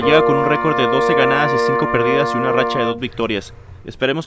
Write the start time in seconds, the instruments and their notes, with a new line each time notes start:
0.00 tuba A#3, trombone F4, horn A#4, trumpet D5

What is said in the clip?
llega con un récord de 12 ganadas y 5 perdidas y una racha de 2 victorias. Esperemos